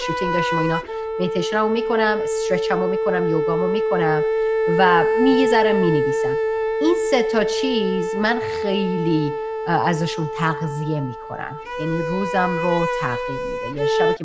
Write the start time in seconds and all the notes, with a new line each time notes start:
0.00 B4
0.86 A4
11.65 B4
13.77 A4